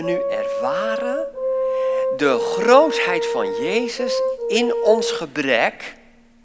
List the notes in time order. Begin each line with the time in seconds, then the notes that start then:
0.00 C#5
1.33 C5
2.20 A#4
3.96 C5
4.38 A#4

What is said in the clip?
nu ervaren de grootheid van Jezus in ons gebrek?